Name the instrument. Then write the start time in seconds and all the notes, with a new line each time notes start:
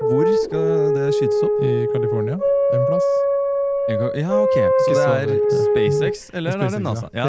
horn
0.00 A4
0.50 G#4
2.38 C#5
4.28 C5
5.22 G#4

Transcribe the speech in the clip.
Hvor skal det skytes opp? I California. En plass. Ja, ok. Så det er. SpaceX, eller er det NASA? ja.